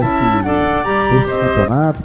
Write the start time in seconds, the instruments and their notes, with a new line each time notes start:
0.00 bassoon C#4, clarinet E4, oboe E5, flute A5
0.42 bassoon D4, clarinet A4, oboe D5, flute F#5
0.83 bassoon G3, clarinet G4, flute A#5
1.26 bassoon C4, oboe C5, flute D#5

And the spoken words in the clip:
esse esses campeonatos,